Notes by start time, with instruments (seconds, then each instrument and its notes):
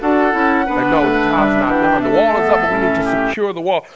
0.00 bassoon D4, clarinet F#4, oboe A4, flute F#5
0.31 bassoon C#4, clarinet E4
0.65 bassoon B3, clarinet D4, oboe B4
1.00 bassoon A3
1.31 bassoon G3, flute E5
1.66 bassoon E3, oboe G4, flute F#5
1.82 flute G5
1.99 bassoon A3, oboe A4, flute E5
2.34 clarinet B3
2.66 bassoon A2, clarinet C#4
3.04 oboe G4